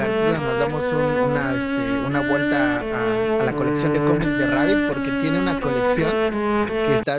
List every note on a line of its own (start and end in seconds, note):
0.00 0.35 A3
0.36 0.70 A#3
0.70 1.41 B3
1.41 2.11 C#4
2.11 2.80 D4
2.80 3.50 A3
3.50 4.21 D3
4.23 4.93 D4
4.93 5.61 C#4
5.61 5.97 B3
5.99 6.32 A3
6.32 6.67 G#3
6.68 7.03 A3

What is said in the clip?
Artista nos damos un, una, este, una vuelta a, a, la colección de cómics de Rabbit, porque tiene una colección que está